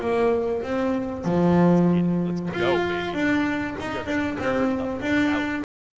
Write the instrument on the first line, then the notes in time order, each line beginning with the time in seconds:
double bass
0.00 A#3
0.62 C4
1.24 F3
2.53 F4
3.13 D4
3.80 D#4
4.06 D4
4.38 C4
5.01 D4